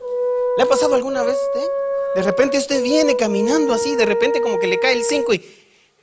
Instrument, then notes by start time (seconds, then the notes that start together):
horn
0.00 B4
1.06 C#5
2.70 B4
3.22 A#4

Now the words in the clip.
¿Le ha pasado alguna vez a usted? De repente usted viene caminando así, de repente como que le cae el 5 y,